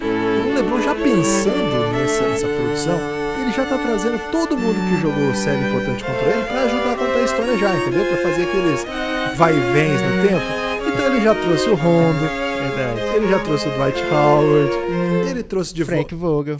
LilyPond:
<<
  \new Staff \with { instrumentName = "violin" } { \time 4/4 \tempo 4 = 125 a'4. b'8 cis''4 d''4 | e''4 fis''2.~ | fis''4. a''4 g''4.~ | g''8 f''2 e''4 ais''8~ |
ais''8 gis''2 fis''4 f''8~ | f''8 fis''4 gis''4 f''4 dis''8~ | dis''8 f''2~ f''8 dis''8 cis''8 | dis''4 f''4 cis''4 c''4 | }
  \new Staff \with { instrumentName = "violin" } { \time 4/4 e'4 fis'8 gis'8 a'2~ | a'1~ | a'2~ a'8 b'4.~ | b'8 c''4 d''4 c''4 cis''8~ |
cis''8 c''4 cis''4 dis''4 cis''8~ | cis''4. dis''4 cis''4 ais'8 | c''8 cis''2~ cis''8 c''8 ais'8 | c''2~ c''8 ais'4 a'8 | }
  \new Staff \with { instrumentName = "viola" } { \time 4/4 cis'4 d'4 e'4 d'4~ | d'8 cis'8 d'2.~ | d'1~ | d'8 a'4 g'2 f'8~ |
f'2~ f'8 dis'4 f'8~ | f'8 ais'4 gis'2 fis'8~ | fis'8 gis'2.~ gis'8~ | gis'4 f'2. | }
  \new Staff \with { instrumentName = "cello" } { \time 4/4 a,4 a4. g8 fis8 d8 | a4 d2 d'4~ | d'4. fis4 g4.~ | g8 a4 b4 c'4 cis'8 |
dis'8 f'4 ais4 c'4 cis'8~ | cis'8 fis4 c'4 cis'4 dis'8~ | dis'8 cis4 cis'4 gis4.~ | gis4 a4 ais4 f4 | }
>>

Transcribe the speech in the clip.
o LeBron já pensando nessa, nessa produção, ele já tá trazendo todo mundo que jogou série importante contra ele para ajudar a contar a história já, entendeu? Para fazer aqueles vai e vens no tempo. Então ele já trouxe o Rondo. Verdade. Ele já trouxe o Dwight Howard. Ele trouxe de volta. Frank Vogel.